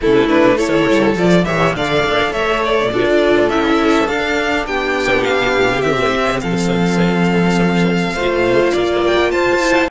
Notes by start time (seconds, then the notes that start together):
0.01 A3 C#4 E4 A4
0.28 D4 B4
0.56 E4 A4 C#5
0.90 G3
1.15 F3 F4 D5
1.44 E3 G4 C#5 E5
1.75 D3 A4 D5 F5
2.05 D4
2.31 A3 C#5 E5
2.64 D5
2.91 D4 F4 A4
3.49 C#4 E4 E5
4.06 D4 F5
4.66 B3 G4 G5
5.23 F5
5.81 C4 E5
6.40 F3 A4 F5
8.13 A3 F4 C5
8.72 A#3 D5
9.05 G5
9.31 F4 C5 A5
9.60 E4